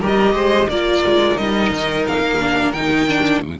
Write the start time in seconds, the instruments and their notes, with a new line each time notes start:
0.00 cello G3, viola G4, violin A#4 D#5
0.33 cello G#3, violin C5
0.68 cello A#3, viola F4, violin A#4 D5
1.05 cello G#3
1.37 cello G3, viola D#4, violin D#5
1.72 cello D#3
2.07 cello A#3, violin F5
2.40 viola D4
2.72 cello D#3, viola D#4, violin G5
3.08 viola D4